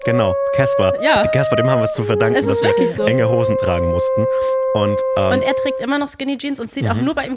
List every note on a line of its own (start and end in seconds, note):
0.00 0.97 C#5
0.97 1.95 D#5
1.96 2.43 G#4
2.43 2.92 A#4
2.96 5.90 C5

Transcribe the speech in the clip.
Genau, Casper. Ja. Casper, dem haben wir es zu verdanken, dass wir wirklich so. enge Hosen tragen mussten. Und, ähm, Und er trägt immer noch Skinny Jeans und sieht auch nur bei ihm